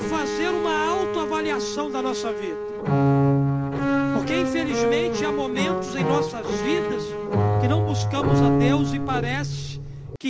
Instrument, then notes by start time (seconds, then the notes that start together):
double bass
0.00 G#3
2.87 C#3
3.78 C#4
4.24 C4
4.69 A#3
5.13 G#3
5.57 F#3
6.00 D#3
6.49 G#3
7.34 G#2
8.25 C#3